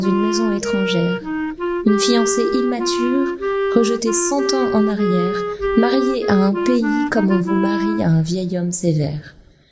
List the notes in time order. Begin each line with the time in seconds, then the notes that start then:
0.00 F4
0.61 A#4
1.21 D#4
1.57 F4
1.84 G4
2.76 F4
3.38 G4
4.03 F4
4.35 G4
4.95 G#4
5.58 G4
6.18 G#4
6.51 F4
6.79 D4
7.11 D#4
7.27 F4
7.43 E4